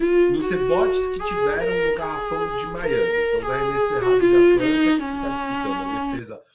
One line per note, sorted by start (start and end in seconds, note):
0.00 0.39 F4
0.41 1.19 F#4
1.19 1.59 G#4
1.60 1.98 A#4
1.98 2.78 G#4
2.83 3.42 A#4
3.42 4.01 G#4
4.01 4.19 F#4
4.19 4.59 F4
4.59 4.98 D#4
4.98 6.18 C#4